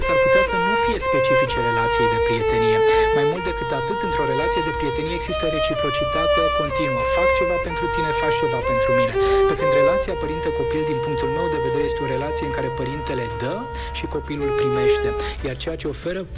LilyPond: \new Staff \with { instrumentName = "violin" } { \time 4/4 \tempo 4 = 125 c''4 ais'4 c''4 ais'4~ | ais'4 a'2 ais'4~ | ais'2. dis''4 | d''2 c''2 |
ais'2 c''4 g'4 | c''4 ais'2.~ | ais'1~ | ais'2 gis'2 | }